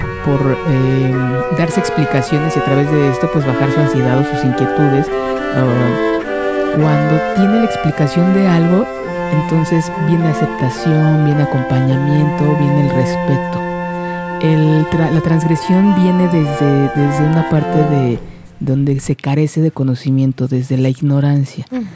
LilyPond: <<
  \new Staff \with { instrumentName = "flute" } { \time 4/4 \tempo 4 = 106 cis''2 dis''4 f''4 | fis''4 d''4 e''4 fis''4 | g''4 e''4 c''4 d''4 | f''2 e''2 |
a''2 f''8 a''8 g''4~ | g''4 a''2.~ | a''2~ a''8. c'''16 a''4~ | a''4 g''2 f''4 | }
  \new Staff \with { instrumentName = "violin" } { \time 4/4 ais'2 b'2 | cis''4 b'4 a'2 | g'2 a'4 g'4 | c''4 d''4 c''2~ |
c''2. d''4 | c''1~ | c''1 | d''2 c''8 ais'8 a'4 | }
  \new Staff \with { instrumentName = "cello" } { \time 4/4 fis'2. gis'4 | fis'2 e'4 d'4~ | d'4 c'8 d'8 e'4 d'4 | a'4 g'2. |
f'1 | e'4 f'2.~ | f'1~ | f'2 e'4 c'4 | }
  \new Staff \with { instrumentName = "double bass" } { \time 4/4 fis2 b4 ais8 gis8 | ais4 b4 cis'4 d'4 | b4 c'4 a4 b4 | a4 b4 c'2 |
f4. g8 a4 ais4 | c'4 f2.~ | f2 f'4. e'8 | d'8 c'8 ais4 c'4 f4 | }
>>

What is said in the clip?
por em, darse explicaciones y a través de esto pues bajar su ansiedad o sus inquietudes. Ah, cuando tiene la explicación de algo, entonces viene aceptación, viene acompañamiento, viene el respeto. la transgresión viene desde, desde una parte de donde se carece de conocimiento, desde la ignorancia,